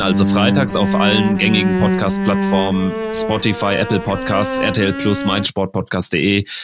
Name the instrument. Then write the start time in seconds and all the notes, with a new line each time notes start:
cello
0.00 G2
0.68 G3
1.35 F#3
2.05 G3
2.71 A3
3.40 A#3
4.11 C4
4.76 C#4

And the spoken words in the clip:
Also freitags auf allen gängigen Podcast-Plattformen, Spotify, Apple Podcasts, RTL Plus, meinsportpodcast.de,